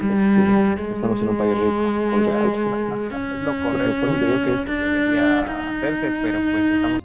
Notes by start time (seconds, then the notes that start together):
0.00 G3
0.77 G#3
3.10 C#4
4.66 D4
5.47 D#4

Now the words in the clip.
este estamos en un país rico con recursos. Es lo correcto por eso te digo que, es... que debería hacerse, pero pues estamos